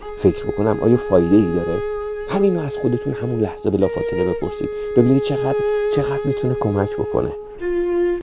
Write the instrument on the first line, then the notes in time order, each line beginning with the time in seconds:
viola
0.01 G#4
3.80 A#4
4.41 G#4
7.60 F4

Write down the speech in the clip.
فکر بکنم؟ آیا فایده ای داره؟ همین رو از خودتون همون لحظه بلا فاصله بپرسید. ببینید چقدر چقدر می‌تونه کمک بکنه.